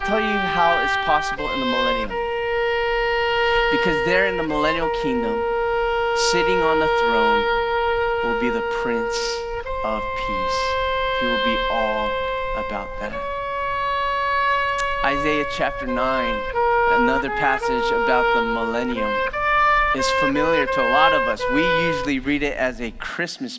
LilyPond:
\new Staff \with { instrumentName = "oboe" } { \time 4/4 \tempo 4 = 87 g'2 c''4 ais'4~ | ais'2~ ais'8 c''8 ais'4~ | ais'1~ | ais'2 c''2~ |
c''2. cis''4~ | cis''2. c''4 | ais'4 gis'8 ais'2 c''8 | d''4 c''8 b'8 c''4 b'4 | }